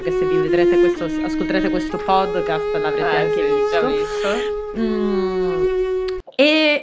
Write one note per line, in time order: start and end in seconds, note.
0.00 0.47 F#4
0.47 0.94 F4
0.96 1.89 D#4
1.89 4.75 G#4
4.76 6.19 F#4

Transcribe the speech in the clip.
che se vi vedrete questo, ascolterete questo podcast, l'avrete Eh anche sì, visto. già visto. Mm, e-